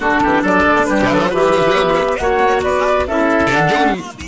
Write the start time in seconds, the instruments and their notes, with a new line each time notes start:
0.00 bassoon D3, clarinet D4, oboe F#4, flute A4
0.23 bassoon E3, oboe G4
0.41 bassoon F#3, oboe A4, flute D5
0.66 bassoon D3
0.85 bassoon G3, oboe G4, flute B4
1.10 bassoon F#3, oboe A4
1.29 bassoon E3, clarinet G4, oboe B4, flute E5
1.73 bassoon B3
2.17 bassoon A#3, clarinet F#4, oboe C#5, flute F#5
2.63 bassoon B3, oboe B4, flute D5
3.07 bassoon C#4, clarinet E4, oboe A4, flute E5
3.49 bassoon D4, clarinet D4, flute F#5
3.74 clarinet C#4